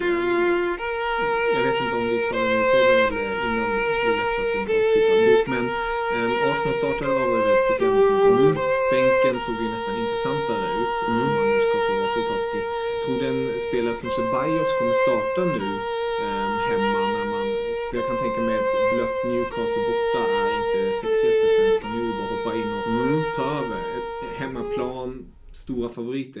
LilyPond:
\new Staff \with { instrumentName = "violin" } { \time 4/4 \tempo 4 = 77 f'4 ais'2 c''4 | ais'2 a'4 ais'4~ | ais'4 c''4 g'4 c''4 | ais'1~ |
ais'2 c''2 | ais'2. c''4~ | c''4 ais'2 a'4 | ais'2.~ ais'8 gis'8 | }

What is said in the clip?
Ehm, jag vet inte om vi sa det nu i podden eller innan. Det blir lätt så att det bara flyttar alltihop. Men um, Arsenal startade var ju väldigt speciell mot Newcastle. Bänken såg ju nästan intressantare ut. Om man nu ska få vara så taskig. Tror du en spelare som Ceballos kommer starta nu um, hemma när man... För jag kan tänka mig att blött Newcastle borta är inte det sexigaste för en spanjor. Bara hoppa in och ta över. Ett, hemmaplan, stora favoriter.